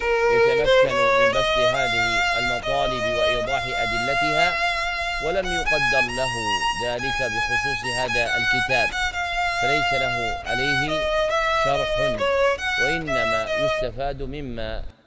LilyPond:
\new Staff \with { instrumentName = "violin" } { \time 4/4 \tempo 4 = 138 ais'4. c''8 cis''4 dis''4 | f''2 dis''2 | f''1~ | f''8 fis''8 gis''4 ais''2 |
gis''2 ais''8 gis''8 fis''4 | gis''8 fis''8 f''2. | fis''4 dis''4 e''4 dis''4 | cis''4 fis''4 e''4 dis''4 | }